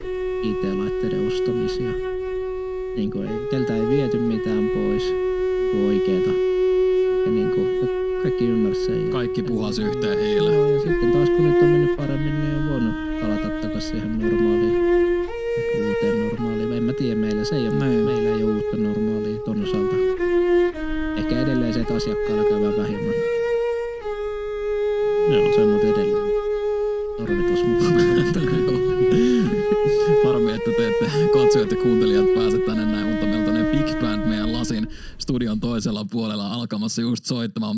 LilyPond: \new Staff \with { instrumentName = "viola" } { \time 4/4 \tempo 4 = 55 fis'2. gis'4 | fis'1~ | fis'4 gis'4 f'4 dis'4~ | dis'4 f'4 ais'4 gis'4~ |
gis'2 fis'8 f'8 dis'4 | gis'4 ais'4 gis'2~ | gis'4 f'4 fis'4 gis'4 | ais'8 gis'8 fis'4 dis'2 | }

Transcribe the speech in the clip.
IT-laitteiden ostamisia. Niin kuin ei, keltä ei viety mitään pois niin kuin oikeeta, mikä niin kuin, kaikki ymmärsi sen. Ja, Kaikki puhas ja, yhteen niin, hiileen. Joo, ja sitten taas kun nyt on mennyt paremmin, niin on voinut palata takaisin siihen normaaliin uuteen normaaliin. En mä tiedä, meillä se ei ole, Niin. meillä ei ole uutta normaalia ton osalta. Ehkä edelleen se, että asiakkailla käydään vähemmän. Joo. Se on muuten edelleen tuo torvi tuossa mun korvan takana. Joo. Harmi, että te ette katsojat ja kuuntelijat pääse tänne näin, mutta meillä on tämmöinen big band meidän lasin studion toisella puolella alkamassa just soittamaan.